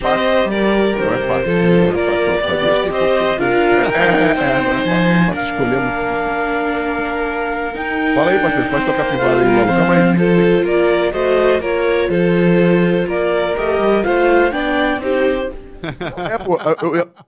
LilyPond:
<<
  \new Staff \with { instrumentName = "clarinet" } { \time 4/4 \tempo 4 = 124 dis''4 d''4 c''2 | d''2 dis''4 f''4 | g''2 gis''4 f''4~ | f''1 |
g''2. f''4~ | f''4 c''4 d''4 dis''4 | cis''4 c''2 d''4 | dis''4 f''4 g''4 c''4 | }
  \new Staff \with { instrumentName = "violin" } { \time 4/4 c''4 ais'2 a'4 | ais'4 d''4 c''4 ais'4~ | ais'4 c''2 ais'4~ | ais'1~ |
ais'2 c''4. ais'8 | c''4 a'4 ais'4 c''4 | ais'4 a'2 ais'4~ | ais'4 c''4 d''4 g'4 | }
  \new Staff \with { instrumentName = "viola" } { \time 4/4 g'2. f'4~ | f'4 g'2 f'4 | dis'2. d'4~ | d'1 |
dis'2. f'4 | c'4 f'2 fis'4 | f'1 | g'4 f'4 d'4 dis'4 | }
  \new Staff \with { instrumentName = "cello" } { \time 4/4 c'4 g4 dis8 c8 f4 | ais4 b4 c'4 d'4 | dis'4 c'4 f4 ais4~ | ais1 |
dis'4 d'4 c'8 ais8 a8 g8 | f2 ais4 a4 | ais4 f2 ais4 | a8 g8 a4 b4 c'4 | }
>>